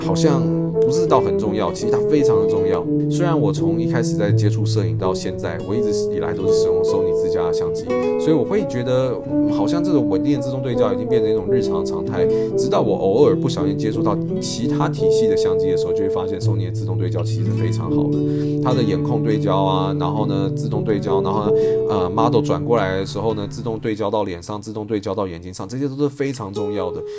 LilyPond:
\new Staff \with { instrumentName = "tuba" } { \time 4/4 \tempo 4 = 84 e4 a8 g8 fis8 gis8 a4 | d4 e4 a,4 fis4 | gis4 a2 b4 | cis'4 d'4. cis'8 b8 a8 |
g4 a8 g8 fis8 e8 d8 e8 | fis8 d8 a2 a,4~ | a,4 d2.~ | d4 fis8 g8 a4 d4 | }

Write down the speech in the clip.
好像不是到很重要，其实它非常的重要。虽然我从一开始在接触摄影到现在，我一直以来都是使用 Sony 自家的相机，所以我会觉得好像这种稳定的自动对焦已经变成一种日常常态。直到我偶尔不小心接触到其他体系的相机的时候，就会发现 Sony 的自动对焦其实是非常好的。它的眼控对焦啊，然后呢自动对焦，然后呢 呃 model 转过来的时候呢，自动对焦到脸上，自动对焦到眼睛上，这些都是非常重要的。